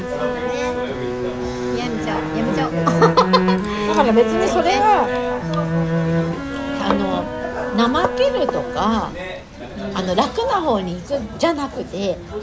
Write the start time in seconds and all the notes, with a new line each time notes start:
0.00 B3
0.89 B2
1.83 D#3
2.71 E3
3.18 F#3
3.60 G#3
4.10 A3
4.50 B3
5.41 E3
6.36 C#4
7.23 B3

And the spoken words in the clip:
やめちゃうやめちゃう。だから別にそれはあの怠けるとかあの楽な方に行くじゃなくて